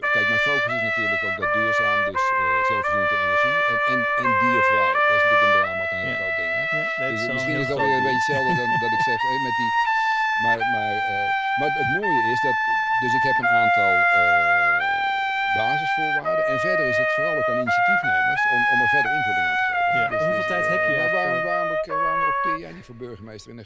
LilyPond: \new Staff \with { instrumentName = "trumpet" } { \time 4/4 \tempo 4 = 85 d''4 e''4 d''4 c''4 | d''2 c''4 d''4 | e''2. a''4~ | a''4 ais''4 a''4 g''4~ |
g''4 a''2 f''4~ | f''4 g''2 dis''4~ | dis''4 f''8 fis''8 gis''4 fis''4 | f''8 dis''2~ dis''8 cis''4 | }